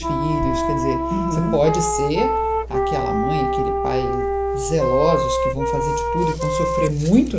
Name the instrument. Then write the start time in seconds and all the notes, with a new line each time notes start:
saxophone
0.00 E4
1.60 G#4
2.12 A4
2.68 G4
4.77 C5
5.56 A#4
6.38 C5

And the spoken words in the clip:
filhos, quer dizer, uhum. você pode ser aquela mãe, aquele pai zelosos que vão fazer de tudo e vão sofrer muito,